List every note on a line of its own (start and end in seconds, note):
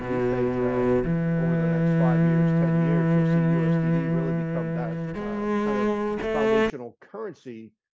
0.00 1.03 B2
1.04 5.14 E3
5.14 6.17 G#3
6.22 6.70 A3